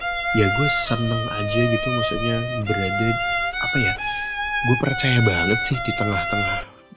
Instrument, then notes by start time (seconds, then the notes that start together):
violin
0.00 F5
0.85 D#5
2.66 F5
3.53 F#5
3.97 G#5
4.83 F#5
5.73 F5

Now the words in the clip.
ya gue seneng aja gitu maksudnya berada apa ya gue percaya banget sih di tengah-tengah